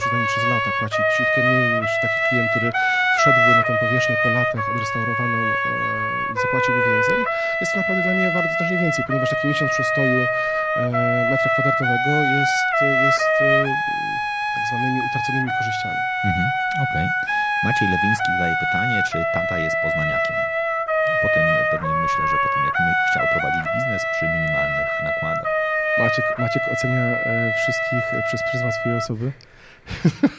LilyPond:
\new Staff \with { instrumentName = "trumpet" } { \time 4/4 \tempo 4 = 66 cis''4 dis''4 e''4 fis''8 e''8 | dis''4 cis''2 b'4 | e''2 dis''2 | e''4 fis''4 e''8 dis''8 gis''4~ |
gis''4 fis''2 gis''4 | fis''4 e''2 dis''4 | cis''4 fis''8 e''16 fis''16 e''2 | dis''4 e''2. | }